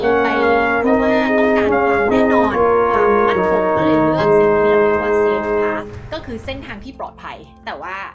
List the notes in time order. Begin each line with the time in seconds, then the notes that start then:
0.00 A#3 C#4 A#4 F#5
0.42 F5
0.82 C4 D#4 D#5
1.26 G#4
1.64 C#4
1.71 F5
2.10 C4 D#4 D#5
2.50 A#3 F4 A#4 C#5
2.93 G#3
3.33 F#3 D#4
3.76 D#3
4.17 G#3 G#4 C5